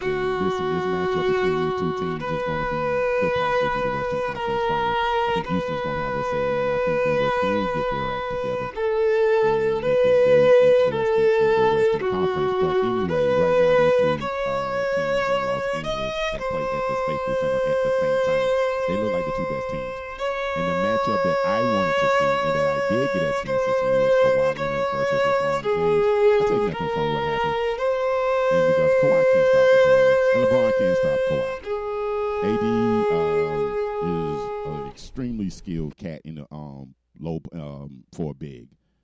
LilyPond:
\new Staff \with { instrumentName = "violin" } { \time 4/4 \tempo 4 = 55 fis'2 b'2 | ais'4 b'2. | a'4 b'4 a'4 fis'4 | b'4 cis''4. dis''8 c''4~ |
c''2~ c''8 cis''4.~ | cis''4. c''4 cis''4 gis'8~ | gis'8 ais'4 c''2~ c''8~ | c''4 gis'2. | }